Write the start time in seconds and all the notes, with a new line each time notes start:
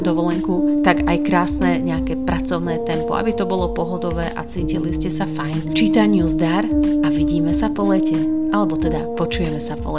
0.00 D#4
0.54 D4
1.58 C4
2.65 A#3
4.58 D#3
5.65 D#4
6.67 D4
7.78 D#4
8.83 A#3